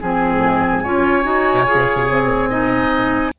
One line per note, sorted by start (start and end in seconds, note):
0.00 0.84 F3
0.00 0.84 C4
0.00 0.83 G#4
0.00 3.31 G#5
0.83 1.24 C#4
0.83 1.22 F4
0.83 2.49 C#5
1.22 1.65 D#4
1.22 1.64 F#4
1.65 2.07 F4
1.65 2.49 G#4
2.08 3.31 C4
2.49 3.31 D#4
2.49 3.31 D#5